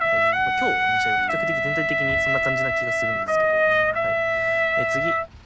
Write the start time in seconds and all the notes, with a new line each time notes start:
0.00 E5
0.32 F#5
1.28 E5
3.27 D#5
3.94 E5